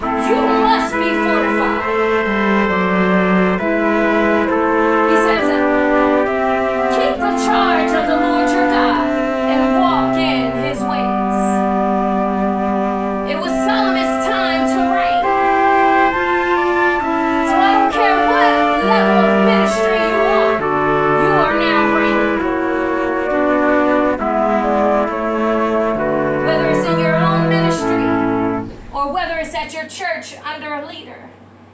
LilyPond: <<
  \new Staff \with { instrumentName = "flute" } { \time 4/4 \tempo 4 = 67 a'4 e''2 d''4 | e''4 c''4 d''4 e''4 | f''2 e''2 | d''2. e''4~ |
e''8 f''8 g''4 a''4. g''8 | f''4 e''2 d''4~ | d''4 cis''4 d''4 e''8 d''8 | cis''4 b'2 a'4 | }
  \new Staff \with { instrumentName = "trumpet" } { \time 4/4 e'4 b'4 c''2 | b'4 a'4 g'2 | f'4 g'2.~ | g'1~ |
g'4 c''4. d''8 e''4 | d''2 cis''4 a'4 | b'4 fis'2 e'4~ | e'4 fis'4 e'2 | }
  \new Staff \with { instrumentName = "clarinet" } { \time 4/4 c'4 e'4 a'2 | e'2 d'4 c'8 b8 | c'4 d'4. c'4. | b2. c'4~ |
c'4 g'4 f'4 e'4 | a'4 ais'4 a'8 g'8 fis'4 | e'2 d'4 b4 | a4. gis16 fis16 gis4 cis'4 | }
  \new Staff \with { instrumentName = "cello" } { \time 4/4 a4 gis4 a8 g8 fis4 | gis4 a4 b4 c'4 | a4 b4 c'4 c4 | g2. c'4~ |
c'4 e'4 f'4 cis'4 | d'4 g4 a4 d4 | gis4 ais4 b4 gis4 | a4 d4 e4 a,4 | }
>>